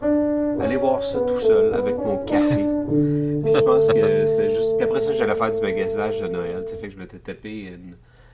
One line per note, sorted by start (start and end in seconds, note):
0.01 0.58 D4
0.59 1.13 C#4
1.13 1.41 B3
1.41 1.70 A3
1.72 1.97 B3
1.97 2.26 C#4
2.29 2.86 D4
2.88 3.43 D3
3.43 6.84 A3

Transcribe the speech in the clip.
aller voir ça tout seul avec mon café. Puis je pense que c'était juste. Puis après ça, j'allais faire du magasinage de Noël. Fait que je m'étais tapé une,